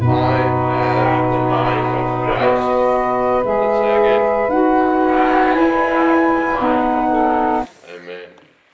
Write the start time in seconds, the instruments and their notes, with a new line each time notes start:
0.00 tuba B2, saxophone D#4 F#4, flute B4
2.36 tuba B3, saxophone F#4 B4, flute D#5
3.43 tuba G#3, saxophone G#4, flute E5
4.48 tuba D#4, saxophone F#4, flute F#5
5.52 tuba E4, saxophone E4, flute G#5
6.58 tuba B3, saxophone D#4, flute F#5
7.09 saxophone A4